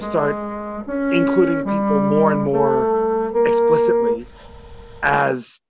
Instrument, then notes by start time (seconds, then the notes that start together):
bassoon
0.00 G#3
0.87 C#4
1.64 G3
2.52 A3
3.33 A#3